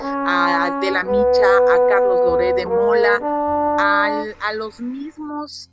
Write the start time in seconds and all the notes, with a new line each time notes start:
0.00 C#4
1.04 B3
2.66 A#3
3.20 D4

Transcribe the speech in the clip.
a De la Micha, a Carlos Loré de Mola, a los mismos,